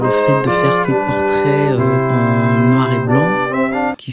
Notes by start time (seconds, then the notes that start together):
0.00 G#3 D#4 C5
0.45 F3 F4 G#4 D5
0.84 G3 D4 B4
0.92 G4
1.76 C3 E4 C5
3.05 B3 D4 D5
3.49 C4 E5
3.71 D4 F5